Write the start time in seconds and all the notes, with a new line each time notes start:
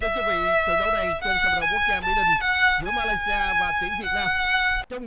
0.01 E5
1.21 F#5
1.61 G#5
2.02 A5
2.40 F#5
2.85 G#5
4.02 F#5